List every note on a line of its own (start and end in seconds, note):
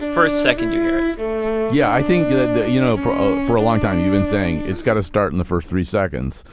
0.00 0.57 D4
0.57 1.17 E4
1.17 1.77 A3
1.77 2.95 D4
2.95 3.55 C#4
3.58 4.78 D4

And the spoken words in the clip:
First second you hear it. Yeah, I think that the, you know for uh, for a long time you've been saying it's got to start in the first three seconds.